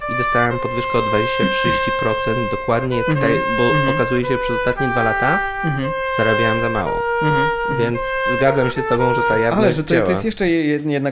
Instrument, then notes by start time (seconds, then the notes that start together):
oboe
0.00 D5
0.49 C5
2.90 B4
3.14 C5
4.22 B4
4.75 G4
5.82 C5
6.85 A#4
7.94 C5
8.45 A#4
8.75 A4
8.98 A#4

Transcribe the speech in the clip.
I dostałam podwyżkę o 20-30%, dokładnie, mm -hmm. bo mm -hmm. okazuje się, że przez ostatnie dwa lata mm -hmm. zarabiałam za mało. Mhm. Więc zgadzam się z tobą, że ta jawność Ale że to, to, jest jeszcze jedna